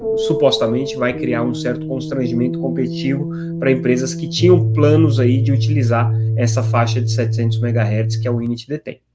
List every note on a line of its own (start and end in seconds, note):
0.00 1.09 A3
1.11 2.20 D#3
2.20 4.38 E3
4.38 8.46 A2